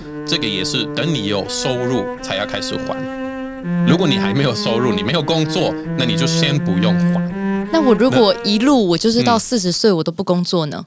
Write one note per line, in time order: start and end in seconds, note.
0.00 1.45 D3
1.45 2.18 B3
2.18 3.63 C4
3.63 3.99 F3
3.99 4.36 G3
4.38 5.11 G#3
5.11 5.84 D#3
5.84 6.57 E3
6.57 7.30 F3
7.30 7.66 G3
7.66 8.00 G#3
8.00 8.73 A#3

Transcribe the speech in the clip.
这个也是等你有收入才要开始还。如果你还没有收入，你没有工作，那你就先不用还。那我如果一路我就是到四十岁我都不工作呢？